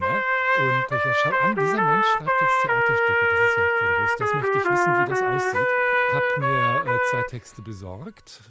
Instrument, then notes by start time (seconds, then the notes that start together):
trumpet
0.00 C5
0.90 D5
1.31 C5
1.56 G4
1.76 A4
2.26 C5
2.67 A#4
4.20 G#4
4.42 G4
4.64 F4
5.10 F#4
5.53 B4
6.41 C#5
6.86 B4